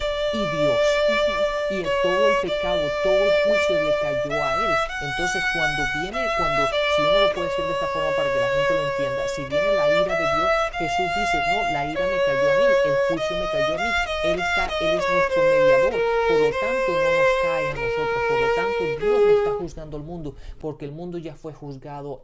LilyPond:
\new Staff \with { instrumentName = "violin" } { \time 4/4 \tempo 4 = 98 d''2. cis''4 | d''2. e''4 | fis''2 e''4 d''4 | cis''2.~ cis''8 d''8~ |
d''8 e''4 f''2 cis''8~ | cis''4. dis''4 f''8 dis''8 f''8 | dis''8 cis''8 c''4 ais'4 c''4~ | c''4 ais'2 gis'4 | }